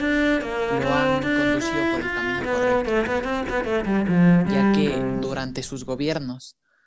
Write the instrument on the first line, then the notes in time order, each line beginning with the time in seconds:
cello
0.00 D4
0.41 A#3
0.82 C4
1.22 D4
1.60 E4
2.01 F4
2.44 B3
2.85 A3
3.06 B3
3.23 C4
3.49 B3
3.64 A3
3.85 G3
4.08 F3
4.45 G3
4.89 C3